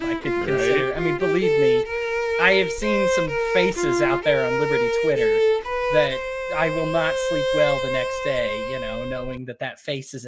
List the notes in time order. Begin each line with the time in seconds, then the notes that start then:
0.00 E4
0.23 F4
0.47 G4
0.96 F4
1.19 G4
1.40 A4
1.85 A#4
2.81 C5
3.27 A#4
3.75 F4
4.22 A#4
5.14 A4
5.64 B4
6.09 C5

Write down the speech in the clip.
I could consider. Right? I mean, believe me, I have seen some faces out there on Liberty Twitter that I will not sleep well the next day, you know, knowing that that face is